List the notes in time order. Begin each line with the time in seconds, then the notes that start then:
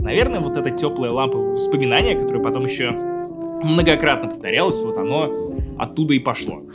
0.00 F4
1.10 G4
2.76 F4
3.28 E4
4.42 A4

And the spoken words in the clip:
Наверное, вот эта теплая лампа воспоминания, которая потом еще многократно повторялось, вот оно оттуда и пошло.